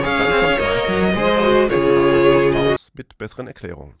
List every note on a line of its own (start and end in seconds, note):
0.00 0.30 C#4
0.00 0.56 G#4
0.00 1.10 C#5
0.00 0.58 F5
0.30 0.44 C4
0.44 0.58 C#4
0.57 0.87 A#3
0.57 1.12 A#4
0.57 1.68 D#5
0.87 1.14 F#3
1.14 1.69 G#3
1.14 1.41 G#4
1.14 1.69 C5
1.41 1.68 F#4
1.68 2.76 C#3
1.68 2.64 F4
1.68 2.76 G#4
1.68 2.51 C#5
2.52 2.76 D#5
2.65 2.76 F#4